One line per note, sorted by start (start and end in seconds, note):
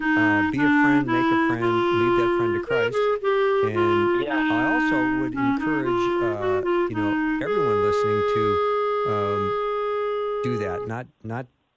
0.00 0.53 D#4
0.55 1.04 D4
1.04 1.57 E4
1.58 2.64 F4
2.66 2.91 A#4
2.91 3.17 G#4
3.21 3.72 G4
3.72 4.25 F4
4.26 5.32 D#4
5.32 5.58 C#4
5.58 5.82 D#4
5.82 6.35 F4
6.38 6.62 F#4
6.62 6.89 F4
6.91 7.43 D#4
7.43 10.88 G#4